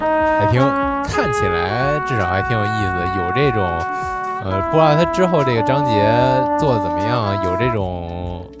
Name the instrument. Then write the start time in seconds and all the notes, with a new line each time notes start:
trombone
0.00 D#4
0.55 C#4
1.12 G#4
1.68 F#4
4.49 E4
5.55 D4
7.22 E4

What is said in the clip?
还挺看起来至少还挺有意思，有这种。呃，不知道他之后这个章节做的怎么样，有这种